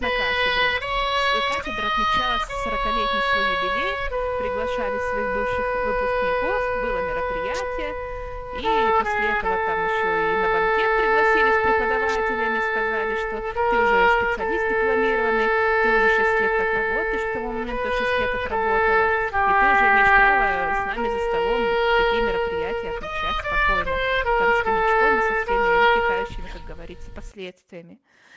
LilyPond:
\new Staff \with { instrumentName = "oboe" } { \time 4/4 \tempo 4 = 73 b'4 cis''4 dis''4 cis''4~ | cis''4 b'2.~ | b'2~ b'8 a'8 gis'8 a'8~ | a'1~ |
a'8 ais'4 a'2~ a'8~ | a'4. b'4 a'4 g'8~ | g'4. ais'2~ ais'8 | dis''8 d''8 c''8 ais'8 a'4 ais'4 | }